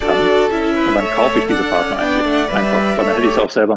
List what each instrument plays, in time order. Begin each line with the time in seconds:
0.00 cello D4, viola F#4, violin A4 D5
0.50 cello C#4, viola E4, violin E5
0.74 violin B4
0.97 cello A3, viola A4, violin C#5
1.47 cello D4, violin D5 F#5
1.77 cello C#4
1.97 cello B3, viola D4, violin G5
2.24 cello A3, violin F#5
2.47 cello G3, viola B4, violin E5
2.97 cello A3, viola A4, violin C#5
3.23 viola G4